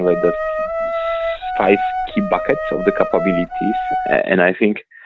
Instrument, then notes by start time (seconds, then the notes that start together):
flute
0.00 D#5
0.67 E5
1.39 F#5
2.09 D#5
3.10 E5
3.49 F#5